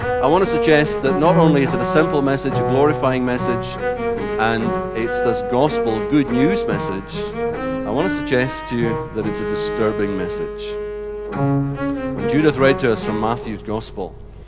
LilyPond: \new Staff \with { instrumentName = "double bass" } { \time 4/4 \tempo 4 = 143 b4 ais4 gis8 fis8 e4 | fis2 b,2 | fis4 b8 ais8 gis4 fis4 | b4. ais8 gis4 ais4 |
dis4 gis8 ais8 c'4 d'4 | dis'4 dis4 gis2~ | gis2. cis4 | cis'8 c'8 ais8 gis8 fis4 gis4 | }